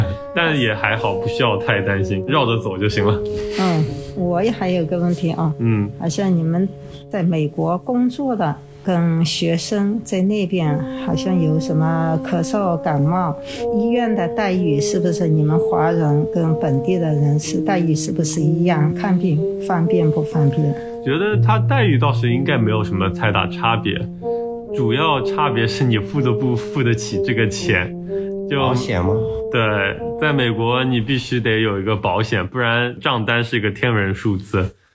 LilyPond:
\new Staff \with { instrumentName = "tuba" } { \time 4/4 \tempo 4 = 62 cis'4 ais4 fis4 gis4 | cis1~ | cis2. c'4~ | c'4 cis'4 ais4 gis4 |
a4 ais4 dis4 f4 | g8 a8 ais4 ais,4 f4~ | f4 ais8 gis8 g4 gis4 | g8 f8 g4 a4 ais4 | }